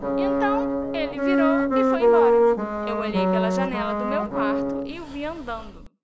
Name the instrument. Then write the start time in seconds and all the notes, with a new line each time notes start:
bassoon
0.00 C#3
1.15 C#4
1.69 C4
1.99 A#3
2.56 G#3
3.12 F#3
3.71 G#3
4.29 C#3